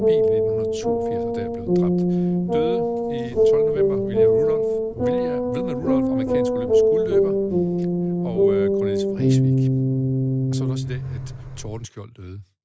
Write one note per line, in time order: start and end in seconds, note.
0.00 0.83 A3
0.83 1.66 A#3
1.66 2.48 F3
2.48 3.31 A#3
3.34 3.75 A3
3.75 4.13 G3
4.13 4.97 A3
4.99 5.82 B3
5.85 6.27 C4
6.27 6.68 B3
6.68 7.09 A3
7.10 7.50 G3
7.50 8.34 F3
8.35 9.18 G3
9.18 10.85 C3